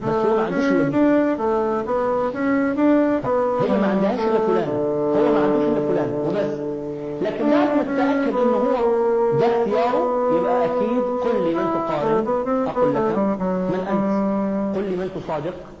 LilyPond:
\new Staff \with { instrumentName = "bassoon" } { \time 4/4 \tempo 4 = 130 a4 cis'4 d'4 a4 | b4 cis'4 d'4 b4 | g4 a4 d2~ | d1 |
d'4 cis'4 b4 ais4~ | ais4 b2.~ | b4 e'4 a8 b8 c'8 b8 | a8 g8 fis4 g2 | }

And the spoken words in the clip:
بس هو ما عندوش إلا دي. هي ما عندهاش إلا فلانة. هو ما عندوش إلا فلانة. وبس. لكن بعد ما تتأكد إنه هو ده اختياره يبقى أكيد قل لي من تقارن. أقول لك من أنت. قل لي من تصادق.